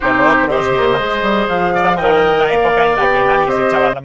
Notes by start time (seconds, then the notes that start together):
0.00 C4 D#4 G4 C5
0.49 G4 C5 D#5
0.76 A#3
0.97 G#3 G#4
1.22 G3
1.48 F3 F5
1.74 D5
1.96 D#3 A#4 D#5 G5
2.48 A#3 D5 F5
2.96 B3 G4 G5
3.46 C4 C5 D#5